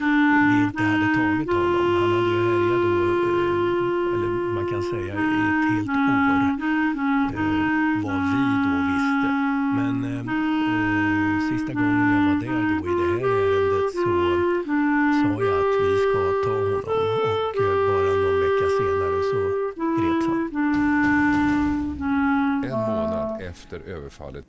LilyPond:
\new Staff \with { instrumentName = "clarinet" } { \time 4/4 \tempo 4 = 82 d'4 dis'4 f'2~ | f'2. dis'4 | cis'4 dis'8 cis'8 dis'4 cis'4~ | cis'2 dis'2 |
d'4 dis'8 f'8 g'4 f'4 | d'4 g'2 a'4 | g'2. e'4 | d'2 cis'4 a4 | }